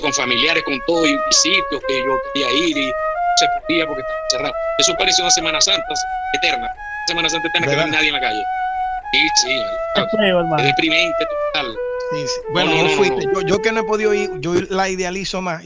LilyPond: \new Staff \with { instrumentName = "flute" } { \time 4/4 \tempo 4 = 133 cis''2 dis''4 cis''4 | c''4 cis''4 dis''4 f''4 | dis''2 e''4 fis''4 | dis''8 e''8 fis''2 gis''4~ |
gis''2 fis''2 | gis''4 e''2 fis''4 | e''4 d''8 cis''8 b'4. a'8 | g'2 a'4 fis'4 | }